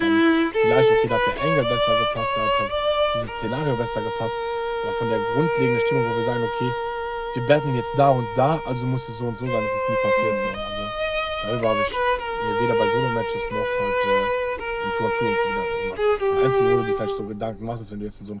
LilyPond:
\new Staff \with { instrumentName = "violin" } { \time 4/4 \tempo 4 = 111 e'4 a'4 b'8 cis''8 d''4 | cis''4 d''4 ais'2~ | ais'1~ | ais'1~ |
ais'4. c''2 dis''8~ | dis''4. cis''8 b'8 ais'4.~ | ais'4 b'2 ais'4~ | ais'4. gis'8 g'2 | }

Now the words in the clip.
haben. Vielleicht, okay, da hat der Angle besser gepasst, da hat halt dieses Szenario besser gepasst. Aber von der grundlegenden Stimmung, wo wir sagen, okay, wir battlen jetzt da und da, also muss es so und so sein, das ist nie passiert Mhm. so. Also darüber habe ich mir weder bei Solo-Matches noch halt äh, im Tour und Touring die Gedanken gemacht. Das Einzige, wo du dir vielleicht so Gedanken machst, ist, wenn du jetzt so ein